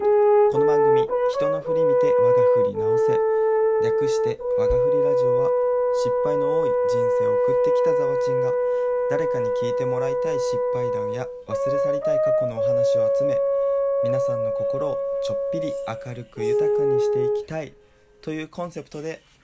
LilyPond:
\new Staff \with { instrumentName = "horn" } { \time 4/4 \tempo 4 = 110 gis'4 a'4 b'8 cis''8 b'4~ | b'4 a'2. | b'1~ | b'1~ |
b'1~ | b'4 cis''4 dis''4 cis''4~ | cis''1~ | cis''2 gis'2 | }